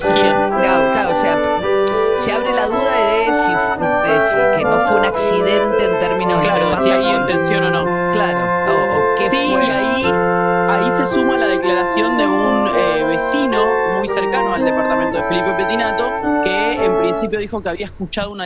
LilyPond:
<<
  \new Staff \with { instrumentName = "clarinet" } { \time 4/4 \tempo 4 = 111 b'4 c''4 d''2~ | d''4 e''4 fis''4 g''4~ | g''8 f''4 e''8 d''8 c''4 d''8~ | d''8 e''8 f''8 g''4 a''4.~ |
a''4. g''4 f''4.~ | f''8 g''4 a''2 g''8~ | g''4 a''4 ais''4 a''4 | g''2 fis''4 e''4 | }
  \new Staff \with { instrumentName = "flute" } { \time 4/4 g'2~ g'8 a'8 b'4~ | b'4 a'2 d''8 e''8~ | e''8 d''8 c''8 b'4. a'4 | b'8 c''2.~ c''8~ |
c''1~ | c''2~ c''8 d''4. | c''2 ais'4 c''4 | a'1 | }
  \new Staff \with { instrumentName = "trombone" } { \time 4/4 d'4 e'4 d'4 g'4~ | g'8 fis'8 e'4 d'8 e'8 d'8 cis'8 | b8 a8 d'8 e'2 f'8~ | f'8 g'8 f'8 g'4 f'4.~ |
f'2 e'8 a'4.~ | a'8 g'4 f'2~ f'8 | e'4 fis'4 g'8 f'8 dis'4 | e'2 d'4 cis'4 | }
  \new Staff \with { instrumentName = "tuba" } { \time 4/4 g4 c'4 b4 g8 a8 | b4 cis'4 d'8 cis'8 b8 a8 | g8 b8 a8 gis4 a4 f8~ | f8 c'4 e4 f4. |
g8 a8 ais8 c'4 f4.~ | f8 e'4 f'8 e'8 d'8 c'8 ais8~ | ais4 a4 g4 c'4 | cis'2 d'4 a4 | }
>>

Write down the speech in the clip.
se ¿Quién? Claro, o sea, se abre la duda de si, de si que no fue un accidente en términos de lo que de si pasa hay con intención o no. claro, o, o qué Sí, fue. y ahí, ahí se suma la declaración de un eh, vecino muy cercano al departamento de Felipe Petinato, que en principio dijo que había escuchado una